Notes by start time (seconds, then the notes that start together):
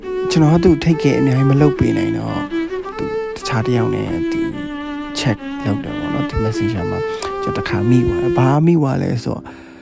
0.03 F#4
0.43 E4
0.92 A4
1.35 G4
1.57 F#4
1.76 E4
2.27 D4
2.50 E4
2.69 F#4
2.84 G4
2.92 A4
3.41 G4
3.60 F#4
4.08 E4
4.52 D4
5.37 C#4
5.87 D4
6.32 A4
6.53 E4
6.78 A4
7.20 G4
7.69 F4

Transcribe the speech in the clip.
ကျွန်တော်သူ့ထိတ်ခဲ့အများကြီးမလုပ်ပေးနိုင်တော့သူတခြားတယောက်နဲ့ဒီ check လုပ်တယ်ပေါ့နော်ဒီ messenger မှာ ကျွန်တော်တခါမိသွားတယ်ဘာမိသွားလဲဆိုတော့